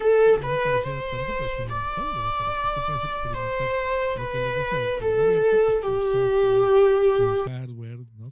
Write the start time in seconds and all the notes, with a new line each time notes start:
0.00 A4
0.42 B4
0.83 C5
1.69 D5
3.33 C5
4.17 B4
5.00 A4
5.82 G4